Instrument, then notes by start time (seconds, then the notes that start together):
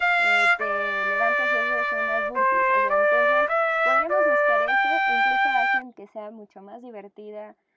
trumpet
0.00 F5
0.59 D5
2.34 C5
2.89 D5
3.48 E5
4.09 D5
4.67 G5